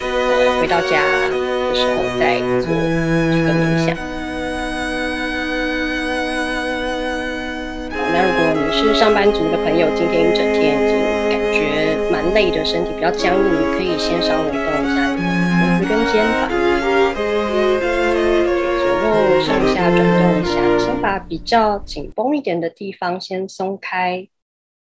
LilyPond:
<<
  \new Staff \with { instrumentName = "violin" } { \time 4/4 \tempo 4 = 91 dis''4 fis''4 dis''2 | gis''2 fis''2~ | fis''1 | gis''4 e''4 dis''2~ |
dis''1 | cis''4 dis''4 e''8 fis''8 gis''4 | fis''4 f''4 dis''4 f''8 dis''8 | cis''4 c''8 cis''16 dis''16 c''4 ais'4 | }
  \new Staff \with { instrumentName = "violin" } { \time 4/4 b'4 cis''4 b'2~ | b'1~ | b'1 | gis'1~ |
gis'1~ | gis'1 | ais'4 gis'8 ais'8 c''2~ | c''8 ais'4 a'16 g'16 a'4 f'4 | }
  \new Staff \with { instrumentName = "viola" } { \time 4/4 fis'1 | e'2 dis'2~ | dis'1~ | dis'4 cis'4 c'2~ |
c'1 | e'4 dis'4 cis'4. c'8 | cis'8 dis'8 f'8 g'8 gis'8 fis'8 f'4~ | f'4 fis'8 c'8 f'8 dis'8 d'4 | }
  \new Staff \with { instrumentName = "cello" } { \time 4/4 b4 ais4 b4 b,4 | e2 b2~ | b1 | c'4 cis'4 gis2~ |
gis1 | cis'4 c'4 cis'4 f4 | ais8 c'8 cis'4 gis4 a4 | ais4 dis4 f4 ais,4 | }
>>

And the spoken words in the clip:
呃回到家的时候再做这个冥想。好，那如果你是上班族的朋友，今天一整天已经感觉蛮累的，身体比较僵硬，你可以先稍微动一下你的脖子跟肩膀，对，左右上下转动一下，先把比较紧绷一点的地方先松开，